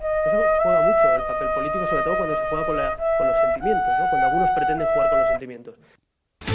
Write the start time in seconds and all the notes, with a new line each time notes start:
0.00 D#5
0.59 E5
1.17 D#5
2.98 E5
3.59 F#5
4.78 E5